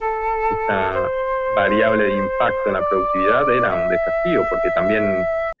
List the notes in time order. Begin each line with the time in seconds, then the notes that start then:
0.00 A4
0.93 C5
2.77 D5
3.69 E5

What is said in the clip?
esa variable de impacto en la productividad era un desafío, porque también